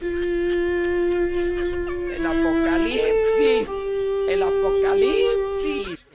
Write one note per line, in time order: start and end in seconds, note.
0.01 2.18 F4
2.18 2.90 E4
2.90 3.64 A4
3.67 5.86 G4